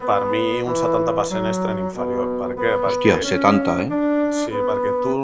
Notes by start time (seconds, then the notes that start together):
0.00 B3
0.65 E3
1.29 F#3
1.94 B2
2.56 B3
3.21 C#4
3.89 D4
4.50 B3